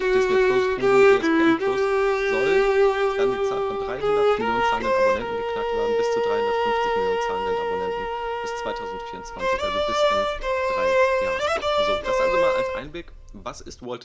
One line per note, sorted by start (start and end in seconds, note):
0.00 0.79 F#4
0.80 1.20 G4
1.21 1.59 E4
1.59 3.99 G4
4.00 4.40 G#4
4.40 4.80 A#4
4.82 5.19 C5
5.19 9.39 A#4
9.39 9.59 C5
9.59 10.39 D5
10.41 11.39 C5
11.39 11.47 D5
11.47 11.57 E5
11.61 12.01 D5
12.03 12.83 C5